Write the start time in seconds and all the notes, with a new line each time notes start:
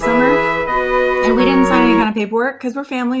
0.00 E3 G#4 B4 E5
0.65 B3 F#4 D#5
1.36 F#3 A#4 C#5
1.70 E4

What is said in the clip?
summer. And we didn't sign any kind of paperwork because we're family.